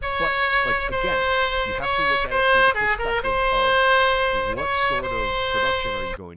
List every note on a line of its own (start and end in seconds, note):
0.02 0.91 C#5
0.91 1.81 C5
1.81 2.27 C#5
2.30 2.74 C5
2.74 2.97 G#4
2.99 3.21 A#4
3.23 4.56 C5
4.56 5.02 C#5
5.02 6.17 C5